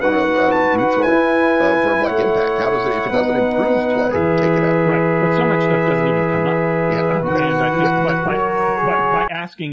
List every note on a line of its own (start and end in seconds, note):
0.00 1.05 D#4
0.00 1.06 F#4
0.00 2.07 B4
0.00 0.51 F#5
0.51 0.77 A5
0.78 1.02 F#5
1.02 2.09 E4
1.02 3.11 E4
1.02 2.05 G#5
2.05 3.10 A3
2.05 3.09 C#5
2.05 4.12 F#5
3.09 4.14 B3
3.09 4.11 D#4
3.09 8.26 B4
4.11 7.24 E3
4.11 7.21 G#4
4.11 7.24 E5
7.22 7.71 D#3
7.22 9.28 F#4
7.22 8.29 F#5
7.71 8.23 E3
8.26 9.28 F#3
8.26 8.77 A#4
8.26 9.28 C#5
8.77 9.28 G#4